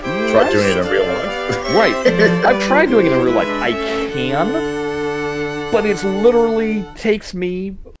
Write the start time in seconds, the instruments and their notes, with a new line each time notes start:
0.00 cello E4, viola G4, violin C5 G5
0.40 cello F4, viola F4, violin A5
0.61 cello E4, viola G4, violin G5
0.80 cello D4, viola A4, violin D5 F5
1.04 cello C4
1.24 cello B3, viola G4
1.64 cello C4, violin C5 E5
2.03 cello F3, viola A4, violin D5
2.42 cello G3, viola G4, violin B4
2.67 viola F4
2.85 cello C3, viola E4, violin G4 C5
3.26 cello G#3, violin B4 E5
3.46 viola D4
3.69 cello A3, viola C#4, violin A4
4.08 cello D3, viola D4, violin F#5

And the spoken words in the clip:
Try doing it in real life. Right. I've tried doing it in real life. I can, but it's literally takes me,